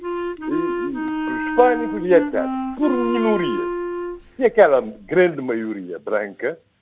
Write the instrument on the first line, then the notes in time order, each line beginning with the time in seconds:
clarinet
0.00 F4
0.37 D#4
0.49 F4
0.91 D#4
2.07 D4
2.30 C4
2.79 F4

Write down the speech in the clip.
e, e por hispânicos e etc. Por minorias. E aquela grande maioria branca